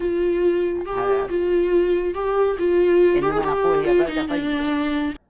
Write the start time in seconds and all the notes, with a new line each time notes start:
0.00 F4
0.85 G4
1.29 F4
2.14 G4
2.58 F4
3.22 G4
3.31 G#4
3.43 G4
3.84 F4
4.07 D#4
4.27 D4